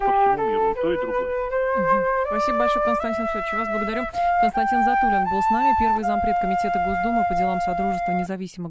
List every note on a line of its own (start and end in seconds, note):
0.00 0.36 G4
0.37 0.74 A4
0.75 1.50 B4
1.50 2.24 C5
2.24 2.99 D5
2.99 4.11 E5
4.12 4.50 F5
4.53 5.24 G5
5.24 5.99 A5
6.01 8.26 F5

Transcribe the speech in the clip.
по всему миру, и то, и другой. Спасибо большое, Константин Федорович. Вас благодарю. Константин Затулин был с нами, первый зампред Комитета Госдумы по делам Содружества независимых